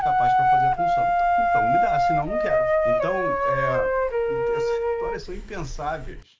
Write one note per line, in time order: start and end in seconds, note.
0.00 0.74 F#5
0.76 2.24 F5
2.25 2.99 D#5
3.00 3.73 C#5
3.73 4.10 C5
4.10 5.21 A#4